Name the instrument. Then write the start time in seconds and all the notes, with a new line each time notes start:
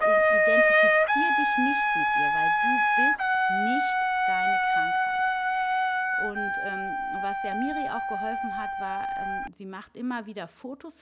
trumpet
0.00 D#5
1.07 G#5
3.18 F#5
6.33 G5